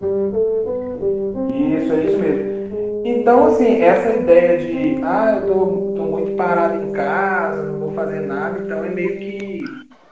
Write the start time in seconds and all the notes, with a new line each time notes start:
0.01 G3
0.32 A3
0.66 B3
1.01 G3
1.34 C4
2.02 G3
2.70 G#3
3.40 A3
4.06 B3
4.72 C4
5.41 G3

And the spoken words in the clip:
Isso, é isso mesmo. Então, assim, essa ideia de, ah, eu tô, tô muito parado em casa, não vou fazer nada, então é meio que,